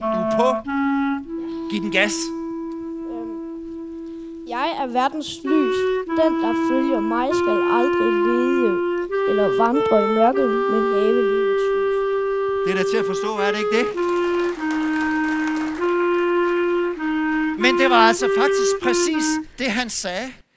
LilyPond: \new Staff \with { instrumentName = "clarinet" } { \time 4/4 \tempo 4 = 99 a4 cis'4 e'2~ | e'1~ | e'4 fis'4 e'2 | f'2. g'4 |
a'4 g'2.~ | g'2 gis'4 f'4 | dis'2 f'2 | dis'4 f'4 g'4 f'8 dis'8 | }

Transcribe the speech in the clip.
Du er på. Giv den gas. Øhm, jeg er verdens lys. Den, der følger mig, skal aldrig lede eller vandre i mørket, men have livets lys. Det er da til at forstå, er det ikke det? Men det var altså faktisk præcis det, han sagde.